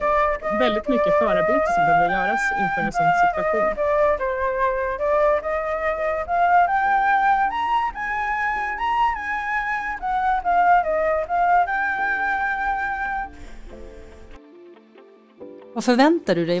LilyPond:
\new Staff \with { instrumentName = "flute" } { \time 4/4 \tempo 4 = 144 d''4 dis''4 d''4 dis''4 | f''4 g''2 f''4 | dis''4 d''4 c''2 | d''4 dis''2 f''4 |
g''2 ais''4 gis''4~ | gis''4 ais''4 gis''2 | fis''4 f''4 dis''4 f''4 | g''1 | }